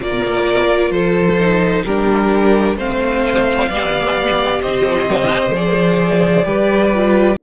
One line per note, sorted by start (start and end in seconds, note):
0.00 0.91 A#3
0.00 1.37 F4
0.00 0.92 A#4
0.00 0.91 D5
0.91 1.83 F3
0.91 1.84 A4
0.91 1.83 C5
1.39 1.85 D#4
1.84 2.76 G3
1.84 2.78 D4
1.84 2.77 G4
1.84 2.77 A#4
2.76 3.68 A3
2.76 3.70 C4
2.76 3.69 C5
2.76 4.62 F5
3.68 4.61 B3
3.68 5.55 G4
3.68 4.61 D5
4.61 5.51 C4
4.61 6.45 C5
4.61 5.54 D#5
5.51 6.43 F3
5.51 6.44 G#4
5.51 7.37 D5
6.44 7.37 G3
6.44 6.90 G4
6.44 7.37 B4
6.94 7.37 F4